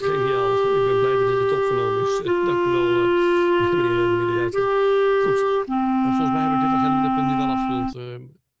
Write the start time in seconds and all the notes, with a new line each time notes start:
0.00 G4
2.24 F4
4.52 G4
5.67 C4